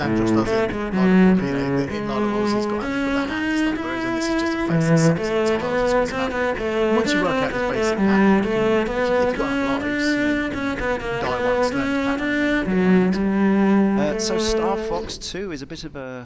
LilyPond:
\new Staff \with { instrumentName = "cello" } { \time 4/4 \tempo 4 = 128 a,4 a8 gis8 fis4 cis4 | gis2 cis'4 dis'4 | e'2 e4 a4 | b4 c'8 b8 a4 d'8 c'8 |
b8 a8 g4 a4 b4 | cis'4 d'4. cis'8 b8 ais8 | b4 cis'4 d'4 fis4 | g2 a2 | }